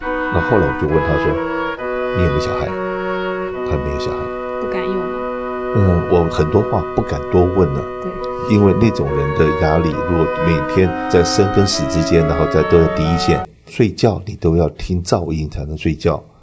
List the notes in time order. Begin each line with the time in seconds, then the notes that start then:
0.00 B3 D#4 F#4 B4
0.87 E3 E4 G#4
1.32 A#4 C#5
1.76 B2 F#4 B4 D#5
2.61 F#3 A#4 C#5
3.51 B2 B4 D#5
8.17 B3
9.03 A#3 C#5
9.90 B3 B4 D#5
10.37 D#4
10.81 C4 D#5 F#5
11.70 C#4 E4 E5
12.11 G#4 C#5
12.55 F#3 A4 D#5
12.99 D#5 F#5